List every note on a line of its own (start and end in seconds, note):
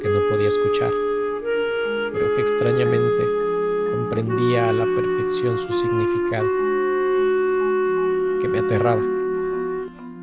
0.00 1.41 G#4
1.41 2.11 A#4
2.11 4.23 G#4
4.26 5.67 F#4
5.67 6.35 F4
6.35 9.88 F#4